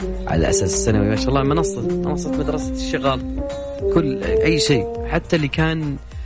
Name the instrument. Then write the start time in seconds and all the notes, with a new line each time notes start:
tuba
0.00 F#3
0.46 G3
0.91 C4
1.36 G#3
1.56 G3
1.80 F3
2.24 C4
3.37 C#4
3.80 G3
4.27 A3
4.71 A#3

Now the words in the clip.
على أساس السنوي. ما شاء الله منصة منصة مدرسة الشغال. كل أي شيء حتى اللي كان